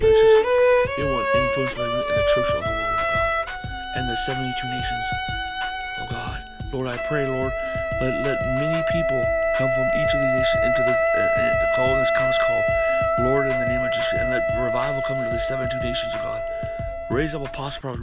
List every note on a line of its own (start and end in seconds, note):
0.01 0.43 A4
0.43 0.87 B4
0.87 1.74 C#5
1.76 2.61 D5
2.61 3.45 E5
3.45 6.93 F#5
6.96 17.81 E5